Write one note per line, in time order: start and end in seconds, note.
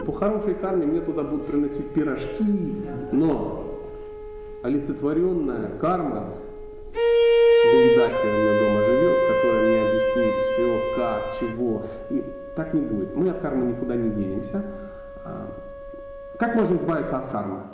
0.00 6.92 G#4
6.95 8.10 A#4
8.10 11.55 C5
11.55 17.32 C#5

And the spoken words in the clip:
По хорошей карме мне туда будут приносить пирожки, но олицетворенная карма Давидаси у меня дома живет, который мне объяснит все, как, чего. И так не будет. Мы от кармы никуда не денемся. А, Как можно избавиться от кармы?